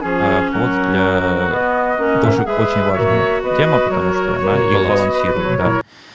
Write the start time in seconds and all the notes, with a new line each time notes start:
0.00 F3 C#4 G#4
0.51 F#3 F#4 A#4
1.47 B3 D#5
1.97 A#3 C#4
2.22 E5
2.35 F#5
2.43 G#3 G#4 B4 E5
2.93 A#3 F#4 C#5
3.42 B3 B4 D#5
3.89 F#3 A#4 C#5
4.39 A#3 C#5
4.86 B3 D#5
5.12 B4
5.34 F#3 C#5
5.58 E4 A#4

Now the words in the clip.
а хвост для Это- кошек очень важная тема, потому что она Ну, их баланс. балансирует, да. Мгм.